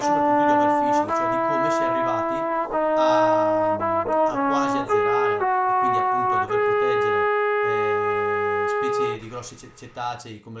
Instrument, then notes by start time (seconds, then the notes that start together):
trombone
0.00 D4
1.07 E4
2.72 D#4
3.79 E4
4.07 D#4
4.32 C#4
4.88 G#4
5.40 F#4
6.48 G#4